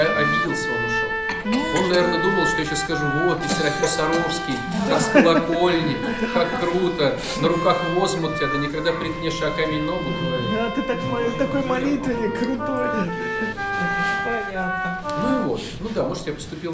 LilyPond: \new Staff \with { instrumentName = "oboe" } { \time 4/4 \tempo 4 = 124 d''4 a'2 b'4 | a'4. g'8 fis'4 g'4~ | g'2 a'4 b'4~ | b'2. c''4~ |
c''4 d''4 c''2~ | c''1~ | c''4 ais'4 d'4 a'4 | g'2 fis'4 d'4 | }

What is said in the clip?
а- обиделся, он ушел. Он, наверное, думал, что я сейчас скажу, вот, ты Серафим Саровский, как с колокольни, как круто, на руках возьмут тебя, да никогда приткнешь о камень ногу твою. Да, ты так, такой молитвенник крутой. Понятно. Ну и вот. Ну да, может, я поступил